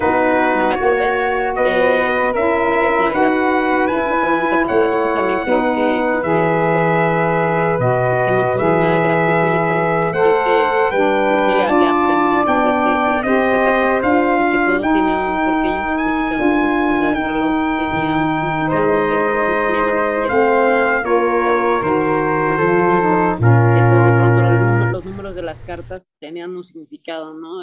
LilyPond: <<
  \new Staff \with { instrumentName = "trumpet" } { \time 4/4 \tempo 4 = 77 b'4 cis''4 dis''4 e''4 | fis''4 gis''4 fis''2 | e''2 dis''4 e''4~ | e''4 fis''4 g''4 a''4 |
g''4 dis''4 f''4 g''4~ | g''8 gis''4. g''2 | dis''2 f''4 cis''4 | c''2 ais'2 | }
  \new Staff \with { instrumentName = "flute" } { \time 4/4 fis'2 b'4 ais'4 | b'2 cis''4 b'4~ | b'1~ | b'4 c''4 b'4 d''4~ |
d''4 c''4. ais'4.~ | ais'1 | c''2. ais'4~ | ais'4 a'4 f'2 | }
  \new Staff \with { instrumentName = "saxophone" } { \time 4/4 dis'4 fis'2 e'4 | fis'4 e'2 dis'4 | gis'2 fis'4 gis'4~ | gis'4 a'4 d'4 f'4 |
d'4 g'4 f'4 dis'4~ | dis'4 f'4 dis'2~ | dis'2 c'4 f'4 | fis'4 f'8 dis'8 cis'2 | }
  \new Staff \with { instrumentName = "tuba" } { \time 4/4 b4 ais4 b4 cis'4 | dis'4 e'4 a4 b4 | e2 b,4 e4~ | e4 a4 g4 d'4 |
b4 c'4 d'4 dis'4~ | dis'4 d'4 dis'4 dis4 | gis2 a4 ais4 | dis4 f4 ais,2 | }
>>